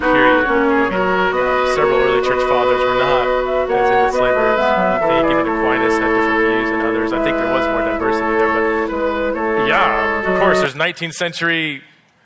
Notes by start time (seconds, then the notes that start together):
0.00 B3 D#4 F#4 B4
0.43 A#3 C#4 C#5
0.69 G#4
0.89 F#3 F#4 A#4
1.30 B3 B4 D#5
1.74 A#3 C#5
2.21 B3 B4 D#5
3.45 E5
3.67 A#3 C#5 F#5
4.10 B3 B4 D#5
4.34 A3
4.56 G#3 B3 E5
4.75 F#3
4.99 E3 E4 A4
5.21 G#4 D5
5.44 A3 A4 C#5
7.11 G#3 B4 E5
7.99 A3 A4 C#5
8.88 G#3 B4
9.33 A3 A4 C#5
9.79 G#3
10.22 F#3 F#4 D#5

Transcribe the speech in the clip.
period. The, I mean, um, several early church fathers were not as into slavery as you think. Even Aquinas had different views than others. I think there was more diversity there. But yeah, of course, there's 19th century